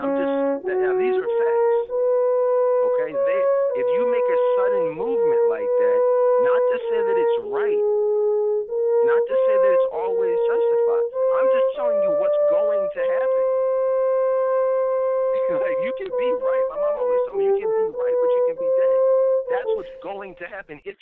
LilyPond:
\new Staff \with { instrumentName = "horn" } { \time 4/4 \tempo 4 = 97 cis'4 fis'4 ais'4 b'4~ | b'4 cis''4 b'2 | ais'4 b'2 ais'4 | gis'2 ais'4 c''4 |
ais'2 c''4 d''4~ | d''4 c''2.~ | c''2 b'8 c''8 d''8 b'8 | g'8 a'8 b'4 c''4. b'16 a'16 | }